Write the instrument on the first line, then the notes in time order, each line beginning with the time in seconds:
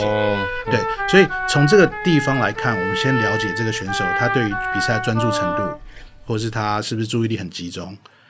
oboe
0.00 B4
0.65 A4
0.96 G4
1.28 F#4
1.90 G#4
2.55 A4
3.86 G4
4.49 F#4
5.13 D4